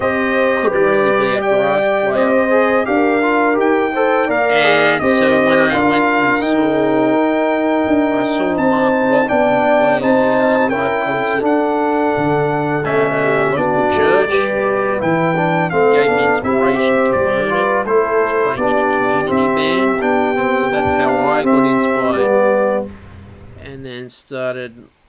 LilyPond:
<<
  \new Staff \with { instrumentName = "trumpet" } { \time 4/4 \tempo 4 = 84 dis''4 d''4 g''4 dis''4 | f''4 g''4 f''4 dis''4 | f''4 g''2. | a''4 g''4 a''4 g''4 |
fis''2 e''4 d''4~ | d''4 g''4 f''4 e''4 | d''4 c''4 d''4 e''4 | g''4. f''8 e''4 d''4 | }
  \new Staff \with { instrumentName = "horn" } { \time 4/4 c''4 b'4 d''4 c''4 | ais'4. c''8 d''4 c''4 | ais'1 | c''4 d''4 c''4 ais'8 a'8~ |
a'2~ a'8 g'8 fis'4 | b'2 a'4 g'8 c''8~ | c''8 b'8 a'4 g'2~ | g'1 | }
  \new Staff \with { instrumentName = "trombone" } { \time 4/4 g'2.~ g'8 gis'8 | g'8 f'8 g'8 a'8 ais'8 gis'8 g'4 | f'4 dis'2.~ | dis'4 d'4 dis'4 e'4 |
d'2 cis'4 d'4 | g'4 e'8 d'8 c'8 d'8 e'16 f'16 g'8~ | g'8 f'8 e'4 d'4 c'4 | d'8 c'8 d'4 c'4 b4 | }
  \new Staff \with { instrumentName = "tuba" } { \time 4/4 c'4 g2 c'4 | d'4 dis'4 ais4 c'4 | d'4 dis'2 d'4 | c'4 b4 c'4 cis'4 |
d'4 d4 a4 b8 a8 | g4 e4 a8 b8 c'4 | g4 a4 b4 c'4 | b2 c'4 g4 | }
>>